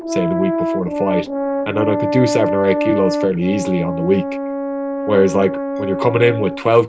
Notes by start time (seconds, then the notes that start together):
0.00 E4
0.85 D4
1.25 C#4
1.66 D4
3.33 C#4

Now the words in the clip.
say the week before the fight. And then I could do seven or eight kilos fairly easily on the week. Whereas, like, when you're coming in with 12